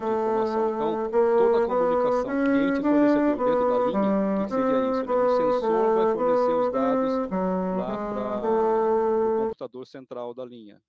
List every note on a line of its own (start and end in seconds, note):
0.00 1.09 A3
1.12 1.68 A#3
1.68 2.24 B3
2.26 2.81 C#4
2.81 3.37 D4
3.37 3.92 B3
3.92 4.48 G3
4.49 5.05 C4
5.05 5.60 B3
5.60 6.16 A3
6.16 6.71 B3
6.71 7.27 C4
7.30 7.86 F#3
7.86 8.41 G#3
8.41 9.53 A3